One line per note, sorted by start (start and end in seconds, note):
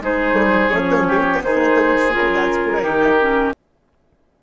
0.00 0.33 G#3
0.00 0.70 D#4
0.00 1.07 G#4
0.00 0.70 C5
0.33 0.68 G3
0.70 1.42 F3
0.70 1.41 C#4
0.70 1.40 C#5
1.07 1.42 G4
1.41 2.13 D#3
1.41 2.10 D#4
1.41 2.82 G#4
1.41 2.14 C5
2.10 2.82 C#3
2.10 2.81 F4
2.10 3.53 A#4
2.81 3.53 D#3
2.81 3.16 D#4
2.81 3.53 G4
3.21 3.53 C#4